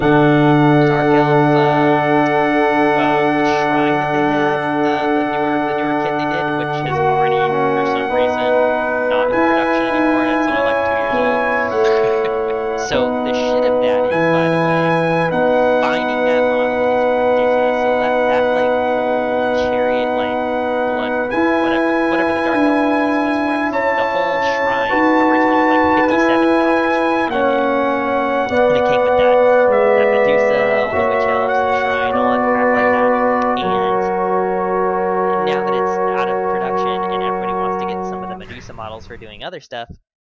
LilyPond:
<<
  \new Staff \with { instrumentName = "trumpet" } { \time 4/4 \tempo 4 = 50 fis''1~ | fis''2.~ fis''8. gis''16~ | gis''4.~ gis''16 fis''2 gis''16~ | gis''8. fis''2.~ fis''16~ |
fis''4.~ fis''16 gis''2 a''16~ | a''4.~ a''16 gis''4 fis''4~ fis''16~ | fis''8. e''4. fis''8 d''4~ d''16 | cis''1 | }
  \new Staff \with { instrumentName = "horn" } { \time 4/4 a'1~ | a'4.~ a'16 fis'4 b'4~ b'16~ | b'8. cis''2 b'4~ b'16~ | b'1~ |
b'2.~ b'8. cis''16~ | cis''8. b'2 cis''4 d''16~ | d''4.~ d''16 cis''4~ cis''16 b'4 | ais'1 | }
  \new Staff \with { instrumentName = "trombone" } { \time 4/4 d'1~ | d'4.~ d'16 fis'8 cis'8 dis'4 e'16~ | e'2~ e'8. dis'4 e'16~ | e'8. dis'2.~ dis'16~ |
dis'4.~ dis'16 e'2~ e'16~ | e'8. fis'4 e'4 cis'4 b16~ | b4.~ b16 fis'2~ fis'16~ | fis'1 | }
  \new Staff \with { instrumentName = "tuba" } { \time 4/4 d1~ | d4.~ d16 ais4 b4 e'16~ | e'16 dis'8 cis'8 b8 a4 b4 e16~ | e8. b2.~ b16~ |
b4.~ b16 e'4 d'4 cis'16~ | cis'8. dis'4 e'4 ais4 b16~ | b8. gis4 ais4 b4~ b16 | fis1 | }
>>